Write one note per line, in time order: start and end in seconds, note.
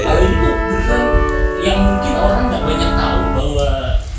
0.00 0.86 A3
0.00 0.86 E4
0.00 1.72 A4
0.00 0.86 E5
0.86 1.70 D3
0.86 1.72 F#4
0.86 1.30 D5
1.30 1.72 C#5
1.70 3.41 G3
1.70 2.57 B3
1.70 2.57 D4
1.70 2.57 B4
2.57 3.41 C#4
2.57 3.41 E4
2.57 3.41 A4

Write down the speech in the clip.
kalau ini tuh beneran yang mungkin orang nggak banyak tahu bahwa